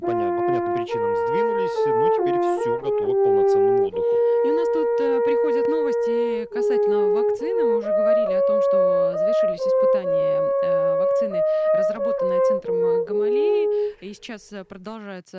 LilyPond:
\new Staff \with { instrumentName = "horn" } { \time 4/4 \tempo 4 = 138 f'2 ais'2 | a'4 f'4 ais'8 gis'8 g'4~ | g'4 ais'2.~ | ais'2. gis'4~ |
gis'4 ais'4 dis''4 cis''4~ | cis''4 dis''4 c''4 cis''4~ | cis''2 dis''4. cis''8 | c''4 ais'4 gis'2 | }